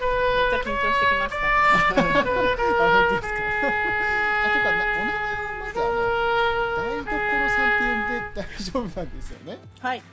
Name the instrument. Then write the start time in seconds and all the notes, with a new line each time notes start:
oboe
0.00 B4
0.65 C#5
1.30 D5
1.94 C#5
2.25 B4
2.57 A#4
3.22 G#4
5.74 A#4
7.05 G#4